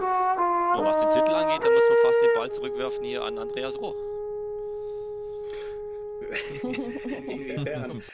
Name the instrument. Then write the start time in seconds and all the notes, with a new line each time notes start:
trombone
0.00 F#4
0.37 F4
0.79 D#4
1.61 A#4
2.41 G#4